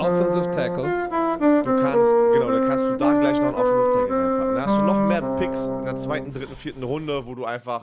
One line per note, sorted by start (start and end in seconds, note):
0.00 0.81 F3
0.81 1.08 F4
1.10 1.38 E4
1.39 1.64 D4
1.64 1.91 C4
1.91 2.44 A#3
2.44 2.99 C4
2.99 3.53 D4
3.54 4.08 B3
4.08 4.62 C4
4.64 5.18 G3
5.18 6.27 C3